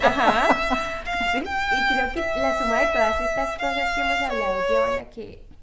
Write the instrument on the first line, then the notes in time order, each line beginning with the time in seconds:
violin
0.00 E5
1.05 F5
1.45 G5
2.16 E5
3.58 F5
4.29 C#5